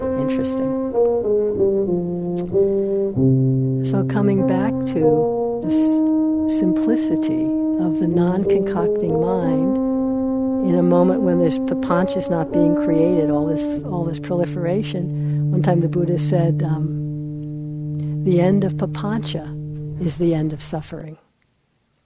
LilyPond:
\new Staff \with { instrumentName = "tuba" } { \time 4/4 \tempo 4 = 96 c'4. ais8 gis8 g8 f4 | g4 c2 c'4 | ais4 dis'2.~ | dis'4 f8 g8 gis8 ais8 c'4~ |
c'2. cis'4 | d'2 d2~ | d1~ | d1 | }